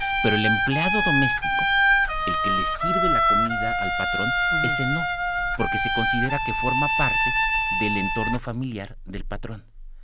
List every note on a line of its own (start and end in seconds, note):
0.00 0.70 G5
0.71 1.40 G#5
1.41 2.08 G5
2.08 2.78 D#5
2.79 3.49 E5
3.49 5.58 F5
5.59 6.29 G5
6.29 8.38 A5